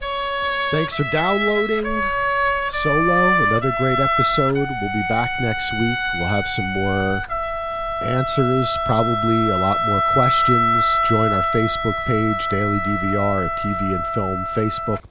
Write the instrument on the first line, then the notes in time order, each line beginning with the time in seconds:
oboe
0.01 C#5
0.91 E5
1.83 C#5
2.72 D5
3.61 E5
4.55 F#5
7.29 E5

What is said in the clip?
Thanks for downloading Solo, another great episode. We'll be back next week. We'll have some more answers, probably a lot more questions. Join our Facebook page, Daily DVR, a TV and Film Facebook